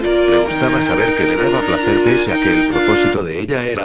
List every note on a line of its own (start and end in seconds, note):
0.00 0.50 A#3
0.00 0.45 F4
0.00 3.14 A#4
0.00 0.46 D5
0.46 0.93 D#3
0.46 1.36 D#4
0.46 1.36 G5
0.93 1.37 D#4
1.36 2.27 D4
1.36 1.59 F4
1.36 2.03 A#5
1.59 1.81 D#4
1.81 2.26 F4
2.05 2.27 G#5
2.26 2.71 D#4
2.26 2.71 G5
2.71 3.14 D4
2.71 3.14 F4
2.71 3.14 F5